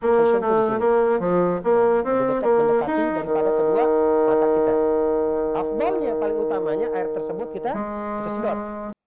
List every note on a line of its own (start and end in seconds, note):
0.02 0.41 A#3
0.41 0.79 A3
0.79 1.19 A#3
1.19 1.60 F3
1.63 2.03 A#3
2.03 2.42 C4
2.42 2.83 A#3
2.87 3.24 D#4
3.24 7.70 D#3
7.73 8.93 G#3